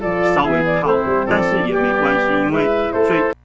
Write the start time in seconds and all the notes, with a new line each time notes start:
0.00 F3 F4 A4 D5
0.42 E3 B3 G#4 E5
0.64 D5
0.83 A3 C4 E4 C5
1.05 G3
1.26 F3 A4 D5
1.68 G3 B3 G4
2.50 G#3 E4 B4 E5
2.92 A3 A4 C5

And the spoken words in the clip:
稍微套。但是也没关系，因为最